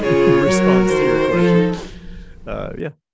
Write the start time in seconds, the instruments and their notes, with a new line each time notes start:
0.00 cello C#3, viola F4, violin G#4 C#5
0.45 cello F#3, viola F#4, violin A#4
0.87 cello D#3, violin C5
1.31 cello F3, viola F4, violin A4
1.52 viola D#4